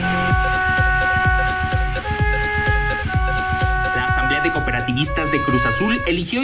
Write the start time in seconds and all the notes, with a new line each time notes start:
0.00 F#4
2.03 G#4
3.06 F#4
5.06 C#5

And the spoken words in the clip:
Asamblea de Cooperativistas de Cruz Azul eligió